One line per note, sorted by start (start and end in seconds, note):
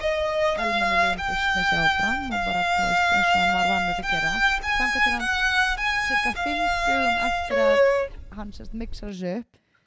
0.00 0.57 D#5
0.57 1.15 F5
1.18 2.30 G5
2.30 4.02 F5
4.02 4.59 G5
4.62 5.19 G#5
5.19 5.77 F#5
5.77 6.34 G#5
6.35 7.50 F5
7.50 8.08 C#5